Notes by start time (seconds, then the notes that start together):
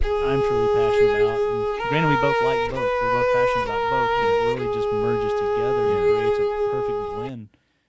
0.02 G#4
1.78 A#4
2.75 B4
3.66 A#4
4.57 G#4